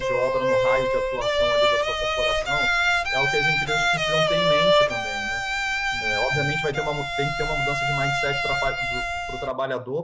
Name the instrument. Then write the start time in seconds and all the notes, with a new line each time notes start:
violin
0.00 C5
1.21 D5
1.82 D#5
2.45 F5
3.04 G5
3.67 F5
3.97 D#5
4.27 D5
4.89 G5
6.73 F5